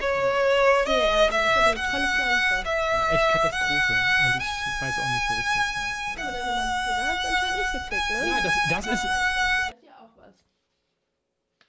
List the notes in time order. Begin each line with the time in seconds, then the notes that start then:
0.00 C#5
0.85 D#5
1.31 E5
1.75 F#5
2.65 E5
3.52 F#5
4.39 G#5
6.17 F#5
7.90 G#5
8.83 F#5